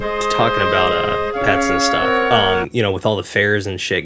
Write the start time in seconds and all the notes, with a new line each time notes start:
0.00 G#3 G#4 C5 D#5
1.32 C#4 C#5 F5
1.97 C4 A#4 F#5
2.34 A#3